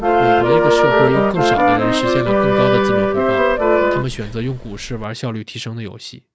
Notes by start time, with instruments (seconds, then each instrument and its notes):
0.00 bassoon A3, clarinet F4, oboe C5, flute F5
0.42 bassoon A#3, oboe A#4, flute D5
0.88 bassoon A3, clarinet G4
1.10 bassoon G3, flute D#5
1.34 bassoon A3, clarinet F4, oboe C5, flute F5
1.55 bassoon B3, clarinet D4, oboe D5
1.76 bassoon C4, clarinet D#4, oboe C5, flute D#5
2.03 clarinet F4, flute D5
2.24 bassoon G3, clarinet G4, oboe B4
3.13 bassoon C4, oboe C5, flute E5
3.35 bassoon B3
3.56 bassoon A3, clarinet F4, oboe B4, flute D5
3.80 bassoon G#3